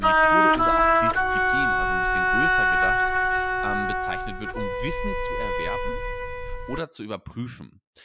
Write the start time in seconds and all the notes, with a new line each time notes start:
0.02 D#4
0.57 E4
1.14 F#4
4.53 B4